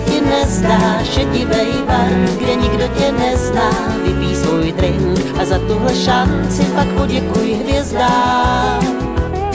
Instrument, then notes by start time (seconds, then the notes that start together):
cello
0.00 A#3
0.47 F#3
0.97 C#3
1.41 C#4
1.89 F#3
2.34 G#3
2.82 A#3
3.28 B3
3.75 C#4
4.65 C#3
5.63 F#3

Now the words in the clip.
ti nezdá, šedivej bar, kde nikdo tě nezná, vypí svůj drink a za tuhle šanci pak poděkuj hvězdám